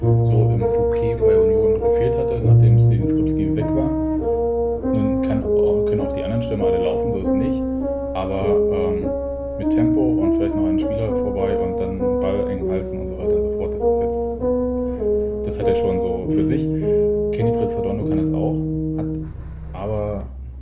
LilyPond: \new Staff \with { instrumentName = "tuba" } { \time 4/4 \tempo 4 = 100 ais,4 ais4 a4 ais4 | ais,4 dis4 dis'4 ais4 | c'4 gis4 cis'4 ais4 | c'4 cis'4 gis4 cis'4 |
dis'4 e'8 dis'8 cis'8 b8 ais4 | b4 fis4 gis4 ais4 | b4 gis4 ais4 dis4 | gis4 ais4 dis2 | }